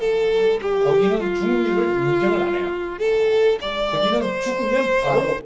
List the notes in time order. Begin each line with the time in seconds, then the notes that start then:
0.00 A4
0.61 G4
1.20 F4
2.98 A4
3.61 D5
4.21 C5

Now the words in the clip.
아. 거기는 중류를 인정을 안 해요. 아. 거기는 죽으면 바로 바로.